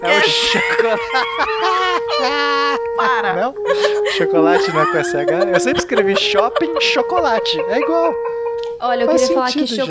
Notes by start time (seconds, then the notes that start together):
0.00 A#4
1.45 A4
1.75 A#4
3.52 G#4
4.11 G4
4.72 F4
5.89 G4
6.19 G#4
6.46 A#4
8.84 C5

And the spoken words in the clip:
É o chocolate. Para. Não? Chocolate não é com SH? Eu sempre escrevi shopping chocolate. É igual. Olha, eu Faz queria falar que sentido, gente.